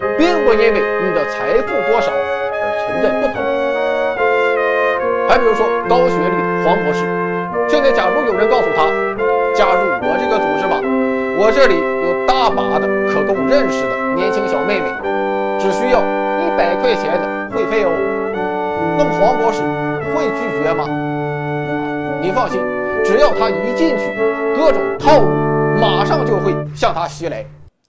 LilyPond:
<<
  \new Staff \with { instrumentName = "trumpet" } { \time 4/4 \tempo 4 = 72 dis''2 f''8 fis''8 gis''4 | fis''4 f''8 dis''8 cis''4 c''4~ | c''4 d''4 e''4 f''4 | g''4 e''2 d''4 |
e''4 fis''4 g''2~ | g''4 e''4 fis''2 | e''4 fis''2 d''4 | e''2 d''2 | }
  \new Staff \with { instrumentName = "horn" } { \time 4/4 c''2 cis''4 dis''4 | cis''4 c''4. ais'8 a'4~ | a'4 ais'2 c''4 | g'1~ |
g'4 a'4 b'2~ | b'4 a'2.~ | a'2. fis'4 | b'4 a'8 g'8 fis'2 | }
  \new Staff \with { instrumentName = "trombone" } { \time 4/4 gis'1 | cis'8 dis'8 f'2.~ | f'2 g'4 f'4 | d'4 c'2 g4 |
c'2 d'2~ | d'4 cis'4 d'2 | cis'4 d'2.~ | d'4 cis'4 a2 | }
  \new Staff \with { instrumentName = "tuba" } { \time 4/4 gis2 cis'4. c'8 | ais4 a4 ais4 f4~ | f4 ais4 a8 g8 a4 | b4 c'2 b4 |
c'4 a4 g2~ | g4 a8 g8 fis8 e8 fis8 d8 | a4 d4 d'8 cis'8 b8 a8 | g4 a4 d2 | }
>>